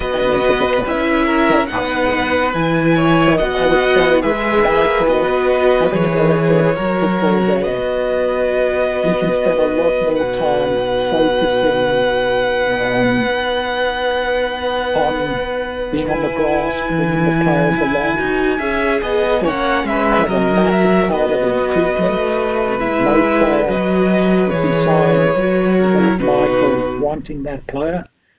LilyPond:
<<
  \new Staff \with { instrumentName = "violin" } { \time 4/4 \tempo 4 = 71 dis''4 e''4 fis''4 gis''4 | fis''4 e''4 dis''4 cis''4~ | cis''4 dis''2. | fis''1~ |
fis''2. gis''4~ | gis''2. fis''8 e''8 | dis''8 e''8 dis''2 e''4 | dis''4 cis''2 b'4 | }
  \new Staff \with { instrumentName = "violin" } { \time 4/4 b'4. ais'8 b'4. cis''8 | dis''4 b'2. | ais'4 b'2.~ | b'1~ |
b'1~ | b'2 e''8 dis''8 cis''8 b'8 | ais'4 b'2.~ | b'2~ b'8 ais'8 fis'4 | }
  \new Staff \with { instrumentName = "viola" } { \time 4/4 fis'4 e'4 dis'4 e'4 | fis'4 gis'4 fis'4 gis'4 | fis'1 | dis'1~ |
dis'2. e'4~ | e'4. fis'8 gis'4 cis'4 | fis'2. e'4 | fis'4 gis'4 fis'8. e'16 dis'4 | }
  \new Staff \with { instrumentName = "cello" } { \time 4/4 b4 cis'4 b4 e4 | b4 gis8 ais8 b4 e4 | fis4 b2. | b,2. b4~ |
b2. e'4 | e4 e'8 dis'8 cis'8 b8 ais8 gis8 | fis4 b4 a4 gis4 | fis4 e4 fis4 b,4 | }
>>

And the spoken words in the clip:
came into the club. So Absolutely. so I would say with Michael having a director of football there, he can spend a lot more time focusing um, on being on the grass, bringing the players along. He still has a massive part of the recruitment, and no player would be signed without Michael wanting that player.